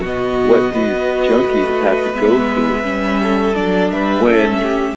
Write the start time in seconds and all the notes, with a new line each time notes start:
0.00 B2 B3 F#4 D#5
0.72 B3 F#4 B4
1.45 A3
2.13 G#3 B3 E5
2.82 G3 C#4
3.22 A4
3.54 F#3 D4 D5
3.90 G3 B4 E5
4.25 A3 C#4 A4
4.62 G4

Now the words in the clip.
what these junkies have to go through when